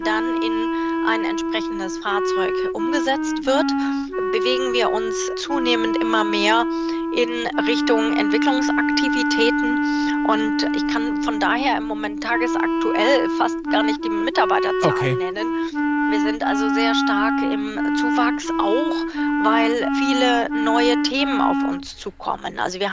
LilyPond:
\new Staff \with { instrumentName = "clarinet" } { \time 4/4 \tempo 4 = 88 e'2. fis'4 | e'8 dis'8 cis'4 fis'2 | e'2. d'4~ | d'1~ |
d'2 e'2 | d'8 e'8 fis'4. e'8 d'4 | cis'2 d'4 e'4 | d'4 cis'4 d'4 cis'4 | }